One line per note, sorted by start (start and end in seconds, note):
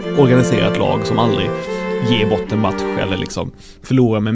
0.00 0.82 F3
0.00 0.83 A3
0.00 0.84 F4
0.00 0.81 D5
0.82 1.63 E3
0.82 1.64 A#3
0.82 1.65 G4
0.82 2.46 C5
1.65 2.46 F#3
1.65 2.46 A3
1.65 2.46 A4
2.46 3.27 G3
2.46 3.27 D4
2.46 3.29 G4
2.46 3.29 A#4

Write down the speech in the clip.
organiserat lag som aldrig ger bort en match eller liksom förlorar med